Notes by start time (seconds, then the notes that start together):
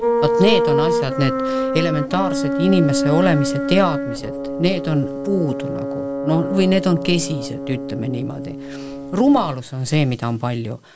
0.00 A#3
1.06 C4
2.08 C#4
4.19 C#3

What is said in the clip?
vot need on asjad, need elementaarsed inimese olemise teadmised, need on puudu nagu noh, või need on kesised, ütleme niimoodi. rumalus on see, mida on palju,